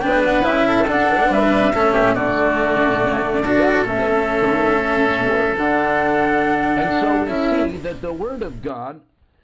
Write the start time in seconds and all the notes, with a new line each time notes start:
0.00 B3 D4 B4 G5
0.24 F#5
0.43 C#4 E4 E5
0.67 A4
0.87 D4 F#5
1.29 G3 B4 E5
1.74 A3 C#4 A4
1.92 G4
2.14 D3 A3 F#4 D5
3.43 D4 F#4 A4
3.85 A3 C#4 E5
5.57 D3 D4 F#5
6.84 D4
7.25 C#4 E4 E5